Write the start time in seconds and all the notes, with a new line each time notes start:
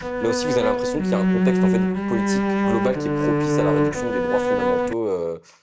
0.00 B3
0.98 F#3
1.94 G3
2.95 D3
3.93 B3